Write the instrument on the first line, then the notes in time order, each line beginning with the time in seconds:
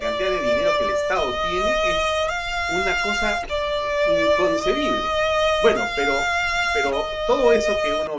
violin
0.01 D5
1.15 D#5
2.28 F5
3.49 D5
4.61 D#5
5.76 F5
6.92 D#5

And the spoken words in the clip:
cantidad de dinero que el Estado tiene es una cosa inconcebible. Bueno, pero, pero todo eso que uno